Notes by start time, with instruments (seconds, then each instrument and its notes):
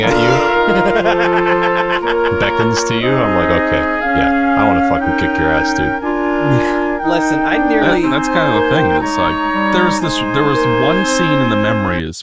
0.00 bassoon D3, clarinet F4, oboe A#4, flute F5
0.53 bassoon D#3
1.00 bassoon F3, oboe A4, flute C5
2.01 bassoon A#3, oboe A#4, flute C#5
3.00 bassoon C4, clarinet D#4, oboe G#4, flute D#5
4.00 clarinet C#4, bassoon C#4, flute F5
4.97 clarinet D#4, oboe A#4, flute G5
6.00 bassoon D4, clarinet F4, flute G#5
6.99 clarinet D#4, bassoon D#4, flute G5
7.50 bassoon D4
8.01 bassoon C4, oboe C5, flute G#5
8.52 bassoon A#3
8.76 flute G5
9.00 bassoon G#3, oboe C#5, flute A#5
9.53 bassoon G3
10.00 bassoon G#3, oboe C5, flute G#5
10.52 bassoon A#3
11.00 bassoon C4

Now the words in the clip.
at you, beckons to you, I'm like, okay, yeah, I want to fucking kick your ass, dude. Listen, I That- nearly. that's kind of the thing is like there's this there was one scene in the memories